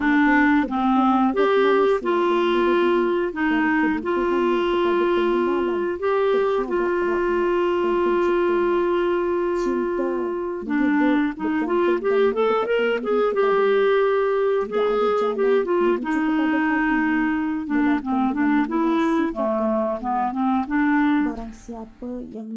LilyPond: \new Staff \with { instrumentName = "clarinet" } { \time 4/4 \tempo 4 = 90 d'4 c'4 g'4 f'4~ | f'4 dis'4 f'2~ | f'4 g'4 f'2~ | f'1 |
d'4 dis'8 f'8 g'8 a'8 ais'8 gis'8 | g'2 gis'4 g'8 f'8 | dis'2~ dis'8 d'8 c'8 d'8 | e'4 a4 b8 c'8 d'4 | }